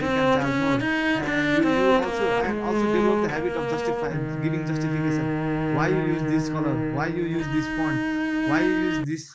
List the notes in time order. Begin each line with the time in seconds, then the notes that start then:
0.00 C4
0.41 C#4
0.80 D#4
1.26 D4
1.63 C4
2.03 A#3
2.46 G#3
3.31 A#3
4.10 D#3
7.39 D#4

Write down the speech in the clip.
you can charge more. And you you also and also develop the habit of justify giving justification. Why you use this color? Why you use this font? Why you use this